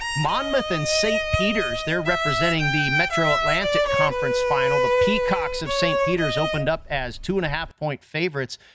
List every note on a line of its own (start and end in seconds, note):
0.00 0.26 A#5
0.28 2.05 D#5
2.05 2.56 E5
2.58 3.10 G5
3.10 3.61 E5
3.62 3.86 D5
3.86 4.10 C#5
4.10 5.64 B4
5.65 6.16 C#5
6.18 6.69 D#5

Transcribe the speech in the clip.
Monmouth and St. Peter's, they're representing the Metro Atlantic Conference final. The Peacocks of St. Peter's opened up as two and a half point favorites